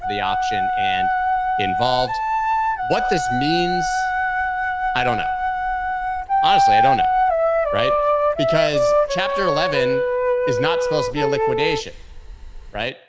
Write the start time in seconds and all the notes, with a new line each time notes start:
0.00 F#5
2.06 A5
2.76 F#5
6.28 G5
6.96 F#5
7.30 E5
7.65 D5
8.35 E5
8.71 D5
9.07 C#5
9.73 B4
11.15 A4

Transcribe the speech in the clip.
for the auction and involved. What this means, I don't know. Honestly, I don't know, right? Because Chapter 11 is not supposed to be a liquidation right?